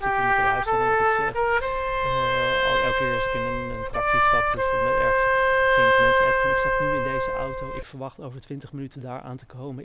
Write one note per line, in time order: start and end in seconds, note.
0.00 0.65 G4
0.65 1.30 A4
1.34 1.61 A#4
1.61 3.89 C5
3.93 4.57 D5
4.57 7.83 C5